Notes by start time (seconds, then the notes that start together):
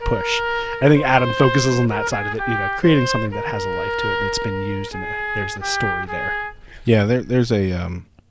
0.00 A#4
0.95 C5
1.89 A#4
2.11 G#4
2.38 G4
2.82 C5
3.31 A#4
4.91 G#4
5.60 G4
6.07 G#4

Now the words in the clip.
push. I think Adam focuses on that side of it, you know, creating something that has a life to it and it's been used and it, there's a story there. Yeah, there, there's a um,